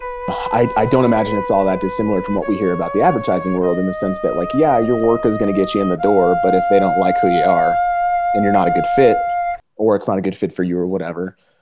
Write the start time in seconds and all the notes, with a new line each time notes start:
0.00 B4
2.40 C#5
3.61 D#5
5.97 F5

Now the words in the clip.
I, I don't imagine it's all that dissimilar from what we hear about the advertising world in the sense that like yeah your work is going to get you in the door but if they don't like who you are and you're not a good fit or it's not a good fit for you or whatever